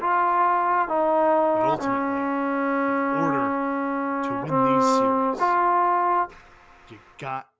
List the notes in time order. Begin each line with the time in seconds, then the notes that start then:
0.00 F4
0.88 D#4
1.78 C#4
4.47 C4
5.39 F4